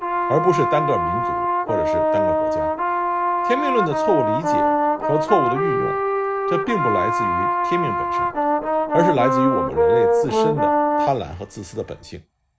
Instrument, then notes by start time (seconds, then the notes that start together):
trombone
0.00 F4
1.67 D#4
2.78 F4
3.89 D#4
4.42 D4
5.01 D#4
5.28 F4
5.55 G4
6.67 F4
8.34 D4
8.62 D#4
8.88 D4
9.16 C4
9.72 A#3
10.29 A3
10.55 D4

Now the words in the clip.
而不是单个民族或者是单个国家。天命论的错误理解和错误的运用，这并不来自于天命本身，而是来自于我们人类自身的贪婪和自私的本性。